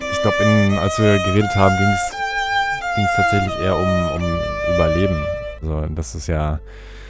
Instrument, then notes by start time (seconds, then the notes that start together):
violin
0.01 D5
0.69 D#5
1.40 F5
2.12 G5
2.81 F5
3.47 D#5
4.20 D5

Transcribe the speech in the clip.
Ich glaube, als wir geredet haben, ging es tatsächlich eher um, um Überleben. Also, das ist ja